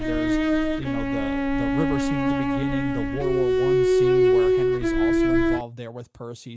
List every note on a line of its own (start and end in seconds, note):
0.00 0.80 D#4
0.84 3.20 C#4
3.20 4.80 F#4
4.81 5.61 E4